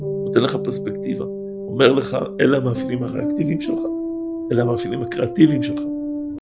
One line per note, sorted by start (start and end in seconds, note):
0.00 2.73 G3
2.74 3.18 C4
3.18 3.63 D4
3.63 4.54 E4
4.55 5.45 F4
5.45 6.36 D4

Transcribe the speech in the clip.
נותן לך פרספקטיבה, אומר לך, אלה המאפיינים הריאקטיביים שלך, אלה המאפיינים הקריאטיביים שלך.